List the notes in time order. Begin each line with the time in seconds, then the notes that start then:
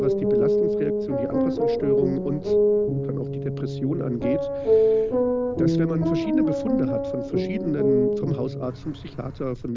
0.00 G3
0.21 G#3
1.09 C#4
1.33 C4
1.57 A#3
1.80 G#3
1.99 F#3
2.44 G#3
2.87 C#3
4.21 C#4
4.65 A3
5.11 B3
5.56 E3
6.01 E4
6.23 D#4
6.44 C#4
6.65 C4
6.86 C#4
7.33 F#3
7.77 G#3
8.21 C#3